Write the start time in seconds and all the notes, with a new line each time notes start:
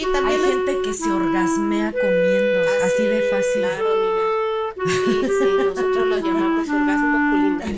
0.01 F#4
0.98 E4
1.93 B4
3.77 A4
4.76 F#4
5.25 G4
5.73 F#4
6.19 E4
6.65 D4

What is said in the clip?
Hay también es- gente que se orgasmea comiendo. Ah, así de fácil. Claro, amiga. Sí, sí, nosotros lo llamamos orgasmo culinario.